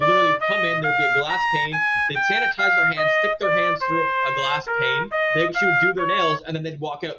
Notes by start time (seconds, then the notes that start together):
0.00 D5
0.40 D#5
0.83 F5
1.28 A#5
1.71 G#5
2.14 G5
2.57 F5
2.96 D#5
3.41 D5
3.80 C5
4.66 A#4
5.11 D#5
5.54 F5
5.97 C#5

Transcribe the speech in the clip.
You literally would come in, there'd be a glass pane. They'd sanitize their hands, stick their hands through a, a glass pane. They she would do their nails, and then they'd walk out.